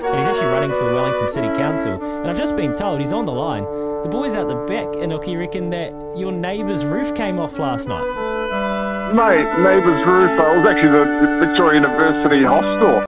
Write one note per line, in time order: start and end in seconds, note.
0.00 0.65 A#3
0.00 1.32 F#4
0.00 0.67 C#5
0.00 0.34 F#5
0.35 0.68 E5
0.68 1.32 B3
0.68 1.31 B4
0.68 1.33 D5
1.31 1.97 C#4
1.31 1.96 E4
1.31 7.83 A4
1.31 1.96 E5
1.96 9.13 D4
1.96 3.28 D4
1.96 8.48 F#5
3.28 6.54 D3
6.56 7.51 D4
7.51 7.84 C#4
7.85 8.14 B3
7.85 9.15 B4
8.14 8.47 A3
8.49 9.15 G3
8.49 10.44 E5
9.14 9.49 A3
9.14 9.46 C#4
9.14 12.41 A4
9.47 9.81 B3
9.47 9.80 D4
9.80 10.12 C#4
9.80 10.12 E4
10.12 10.45 A3
10.12 10.44 C#4
10.44 13.05 D4
10.44 11.76 D4
10.44 12.41 F#5
11.76 12.41 D3
12.42 13.06 G3
12.42 13.06 B4
12.42 13.06 D5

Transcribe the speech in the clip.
And he's actually running for Wellington City Council. And I've just been told he's on the line. The boys out the back, Inoke, reckon that your neighbour's roof came off last night. Mate, neighbour's roof. Uh, it was actually the Victoria University hostel.